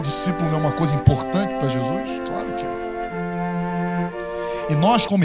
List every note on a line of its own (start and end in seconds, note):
0.00 1.05 B3
0.00 2.06 G4
0.00 1.02 D5
0.07 1.07 D4
1.06 3.10 C4
1.06 2.08 C4
1.06 2.06 E5
2.06 3.10 A3
2.06 3.07 F4
2.06 4.10 F5
3.10 4.11 F3
3.10 5.08 F4
3.10 4.10 A4
4.10 5.08 A#3
4.10 4.60 A#4
4.10 5.08 D5
4.60 5.08 A4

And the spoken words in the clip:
discípulo não é uma coisa importante para Jesus? Claro que é. E nós, como